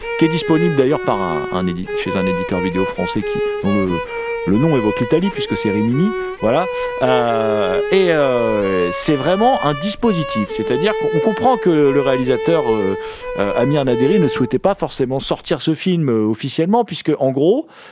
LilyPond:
\new Staff \with { instrumentName = "violin" } { \time 4/4 \tempo 4 = 132 ais'4 gis'4 fis'2 | gis'8 b'4 ais'8 b'8 ais'8 gis'4 | cis''8 b'8 ais'4 b'4. ais'16 gis'16 | ais'4 fis'4 b'4. a'8 |
gis'2 b'4 cis''4 | d''2 cis''4 a'4~ | a'2 b'4 a'4~ | a'4 b'4. a'4. | }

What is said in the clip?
qui est disponible d'ailleurs par un, chez un éditeur vidéo français qui, dont le, le nom évoque l'Italie puisque c'est Rimini, voilà. Euh, et c'est vraiment un dispositif, c'est-à-dire qu'on comprend que le réalisateur Amir Naderi ne souhaitait pas forcément sortir ce film officiellement, puisque en gros,